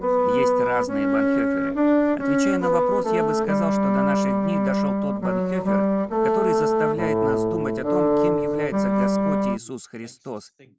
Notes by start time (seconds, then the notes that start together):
0.00 B3
0.86 C#4
1.74 D4
2.18 C#4
2.60 B3
3.03 A3
3.46 G3
5.21 F#3
5.64 G3
6.09 A3
6.95 A2
7.82 D3
8.71 G3